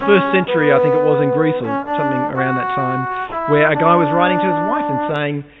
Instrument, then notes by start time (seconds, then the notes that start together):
trombone
0.00 C#4
0.46 B3
1.64 C#4
1.86 D4
2.36 F#4
3.31 E4
3.73 D4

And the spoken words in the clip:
first century, I think it was in Greece or something around that time, where a guy was writing to his wife and saying,